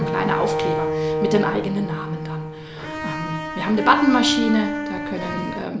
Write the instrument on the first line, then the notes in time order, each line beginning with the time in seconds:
double bass
0.00 D#3
2.83 D#4
3.75 D4
5.15 D#4